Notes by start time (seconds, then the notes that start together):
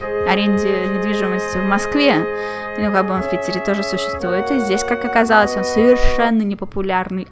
0.00 G#3 G#4 C5 D#5
3.15 C#4 C#5 E5
4.19 A#3 F#4 F#5
5.26 B3 B4 D#5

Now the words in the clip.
аренде недвижимости в Москве. Ну, как бы он в Питере тоже существует. И здесь, как оказалось, он совершенно непопулярный.